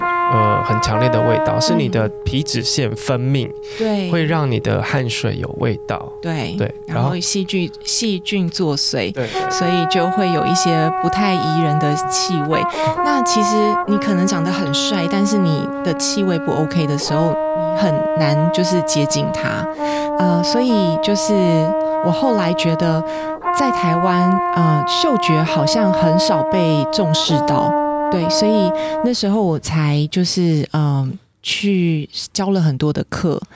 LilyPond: \new Staff \with { instrumentName = "trombone" } { \time 4/4 \tempo 4 = 66 f'4 dis'4 gis'2~ | gis'1~ | gis'2~ gis'16 fis'4.~ fis'16~ | fis'4.~ fis'16 f'16 dis'16 f'4 cis'8.~ |
cis'2~ cis'8. dis'4~ dis'16~ | dis'4.~ dis'16 d'4 dis'4~ dis'16~ | dis'4.~ dis'16 f'2~ f'16 | dis'2 d'4 dis'4 | }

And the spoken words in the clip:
呃，很强烈的味道，是你的皮脂腺分泌，对，会让你的汗水有味道，对对，然后细菌细菌作祟，对对，所以就会有一些不太宜人的气味。那其实你可能长得很帅，但是你的气味不 OK 的时候，你很难就是接近他。呃，所以就是我后来觉得，在台湾，呃，嗅觉好像很少被重视到。对，所以那时候我才就是嗯、呃，去教了很多的课，